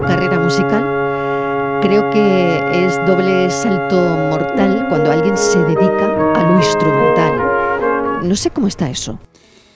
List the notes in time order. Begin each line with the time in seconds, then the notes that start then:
0.00 C#3 C#4 G#4 F5
4.10 C#4
4.53 C4
4.91 A#3 A#4
5.35 G#3
5.73 G3 D#4 D#5
6.16 D#3 C#5
6.56 G#3 G#4 C5
6.98 A#3
7.36 C#4 F4 A#4
7.79 A#3 C#4 C5
8.04 C#5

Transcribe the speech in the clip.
carrera musical, creo que es doble salto mortal cuando alguien se dedica a lo instrumental. No sé cómo está eso.